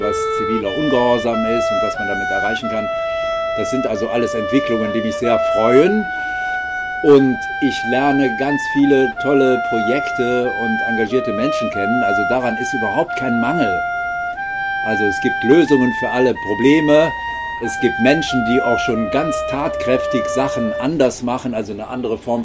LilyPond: \new Staff \with { instrumentName = "clarinet" } { \time 4/4 \tempo 4 = 92 a'4 d''4 e''4 fis''4 | e''2 d''2 | e''4 fis''2 g''4~ | g''4 a''8 g''8 f''2 |
g''4 dis''4 f''4 g''4 | f''2 g''2 | a''4 ais''2 g''4 | f''4 dis''4 d''2 | }